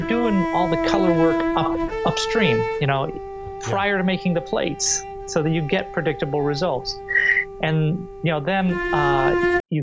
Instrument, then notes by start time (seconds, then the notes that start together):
cello
0.00 E4
1.89 A4
2.81 G4
8.68 F4